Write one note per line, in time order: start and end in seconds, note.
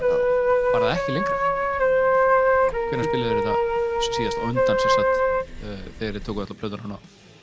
0.00 0.91 B4
0.93 1.79 C#5
1.79 2.70 C5
2.72 4.54 A#4
4.55 5.45 C5